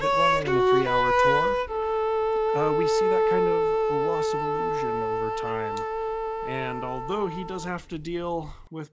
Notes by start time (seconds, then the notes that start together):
0.00 C#5
0.46 F#4
0.85 B4
1.67 A4